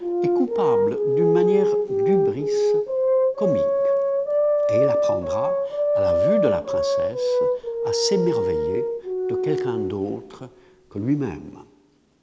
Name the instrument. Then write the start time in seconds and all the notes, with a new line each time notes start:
horn
0.00 F4
0.47 A#4
0.92 G#4
1.86 G4
2.38 G#4
2.86 C5
3.34 C#5
4.26 D5
5.21 C#5
5.70 D5
6.64 C#5
7.11 B4
7.63 A#4
9.03 F#4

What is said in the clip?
est coupable d'une manière d'ubris comique, et il apprendra, à la vue de la princesse, à s'émerveiller de quelqu'un d'autre que lui-même.